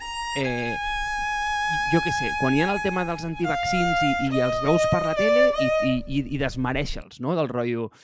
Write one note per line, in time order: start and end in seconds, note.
0.00 0.43 A#5
0.44 3.43 G#5
3.43 4.29 F5
4.31 5.16 D#5
5.16 5.54 D5
5.54 5.97 D#5